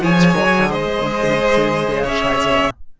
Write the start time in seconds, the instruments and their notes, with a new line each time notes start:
0.00 cello F3, viola G#4, violin C#5 G#5
0.36 cello F#3
0.69 cello G#3, violin C5 D#5
2.03 cello C#4, violin C#5 E5